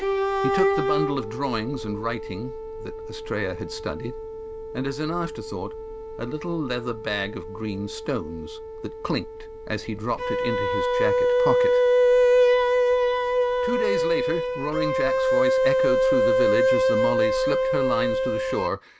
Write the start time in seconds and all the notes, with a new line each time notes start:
0.00 G4
1.11 A4
10.18 B4
14.72 C5